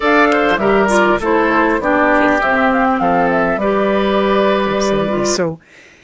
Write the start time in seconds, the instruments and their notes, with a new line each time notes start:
0.00 bassoon D4, clarinet A4, oboe D5, flute F5
0.30 oboe C5
0.57 bassoon G3, clarinet G4, oboe A#4, flute E5
0.88 clarinet F4, flute D5
1.20 bassoon A3, clarinet E4, oboe A4, flute C5
1.79 bassoon B3, clarinet D4, oboe G4, flute D5
2.41 clarinet C4, bassoon C4, flute E5
2.72 flute F5
2.84 flute G5
2.99 bassoon F3, oboe A4, flute F5
3.30 flute E5
3.56 bassoon G3, clarinet G4, oboe B4, flute D5
5.08 clarinet F4